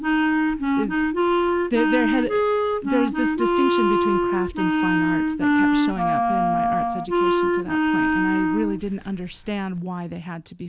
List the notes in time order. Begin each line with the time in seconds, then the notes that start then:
0.00 D#4
0.57 C#4
0.86 D#4
1.13 F4
1.72 D#4
2.26 G#4
2.81 C#4
3.11 D#4
3.36 F4
4.54 D#4
5.37 D4
5.94 A#3
7.07 F4
7.65 D#4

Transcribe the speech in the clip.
it's there. There had there was this distinction between craft and fine art that kept showing up in my arts education to that point, and I really didn't understand why they had to be